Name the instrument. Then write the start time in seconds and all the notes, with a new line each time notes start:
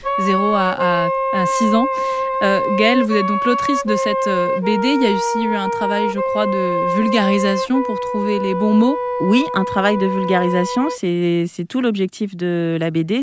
saxophone
0.02 C#5
0.77 C5
3.07 C#5
3.85 C5
4.61 A#4
6.14 C5
7.71 B4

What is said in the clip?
0 à, à, 6 ans. Gaëlle, vous êtes donc l'autrice de cette BD. Il y a aussi eu un travail, je crois, de vulgarisation pour trouver les bons mots oui, un travail de vulgarisation, c'est tout l'objectif de la BD.